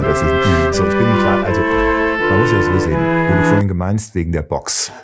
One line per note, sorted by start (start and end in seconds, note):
0.00 0.71 C3
0.00 1.08 G4
0.00 0.73 C5
0.00 0.71 E5
0.71 1.43 G3
0.71 1.45 B4
0.71 1.43 D5
1.08 1.44 F4
1.45 2.19 A3
1.45 2.18 E4
1.45 2.89 A4
1.45 2.17 C5
2.18 2.89 D3
2.18 2.90 F4
2.18 3.61 B4
2.89 3.61 E3
2.89 3.26 E4
2.89 3.61 G#4
3.26 3.61 D4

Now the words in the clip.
Das ist mhm. so, ich bin klar, also man muss ja so sehen, wo du vorhin gemeinst, wegen der Box.